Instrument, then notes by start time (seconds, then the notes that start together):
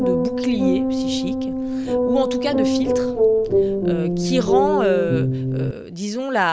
tuba
0.00 B3
0.58 C4
1.87 B3
2.52 C4
2.86 B3
3.16 A3
3.50 G3
3.82 F3
4.46 G3
5.09 C3